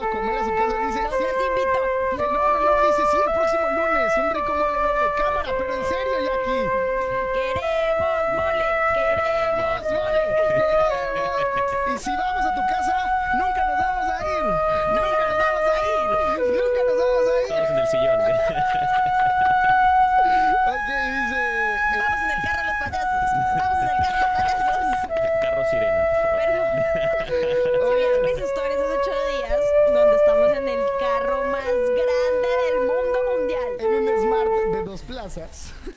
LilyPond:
\new Staff \with { instrumentName = "flute" } { \time 4/4 \tempo 4 = 55 a'4 c''4 d''4 e''4 | d''4 c''2 e''4~ | e''4 dis''4 cis''4 fis''4~ | fis''4 dis''2 b'4 |
e''4 fis''2 gis''4~ | gis''4 fis''2 e''4~ | e''4 b'4 cis''4 d''4 | cis''4 b'2 a'4 | }